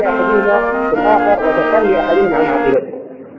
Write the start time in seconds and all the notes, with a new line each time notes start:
0.00 A3 C4 F4 C5
0.49 A#3 D5
0.70 C4 D#5
0.91 A#2 D4 A#4 F5
1.17 G#4
1.37 C4 D#4 G4 D#5
1.62 A#3
1.82 G#3 C5 F5
2.29 A#3 D4 A#4
2.53 G#4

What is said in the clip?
أحدهما بالاخر وتخلي احدهم عن عقيدته.